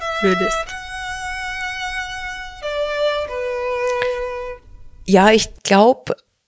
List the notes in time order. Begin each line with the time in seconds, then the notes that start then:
0.00 E5
0.66 F#5
2.62 D5
3.28 B4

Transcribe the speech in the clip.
würdest? ja, ich glaube,